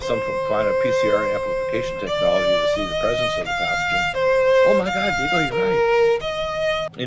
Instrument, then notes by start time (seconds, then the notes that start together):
violin
0.01 C5
2.07 D5
2.75 D#5
3.45 F5
4.13 C5
4.86 F5
5.50 A#4
6.21 D#5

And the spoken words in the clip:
some kind of PCR amplification technology to see the presence of the pathogen. Oh my God, Deagle, you're right. You